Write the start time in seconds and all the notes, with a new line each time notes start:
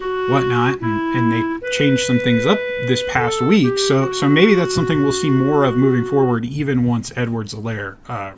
0.00 F#4
0.79 E4
1.61 B4
3.16 A4
3.61 G4
3.98 F#4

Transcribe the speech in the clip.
whatnot, and and they changed some things up this past week. So so maybe that's something we'll see more of moving forward, even once Edwards-Helaire uh,